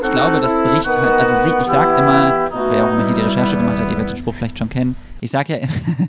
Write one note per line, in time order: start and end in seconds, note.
0.00 0.83 C4
0.00 0.42 D#4
0.00 0.41 F#4
0.00 0.84 A4
0.41 0.83 E4
0.83 1.65 D#3
0.83 2.50 B3
0.83 1.66 F#4
0.83 1.66 B4
1.65 2.49 E3
1.65 2.49 E4
1.65 2.50 G4
2.49 3.34 B2
2.49 2.92 A3
2.49 3.33 D#4
2.49 2.95 F#4
2.92 4.17 G3
2.92 4.20 E4
3.34 4.17 E2
3.34 4.19 B3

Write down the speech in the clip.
Ich glaube, das bricht halt, also sie- ich sag immer, wer auch immer hier die Recherche gemacht hat, ihr werdet den Spruch vielleicht schon kennen, ich sag ja,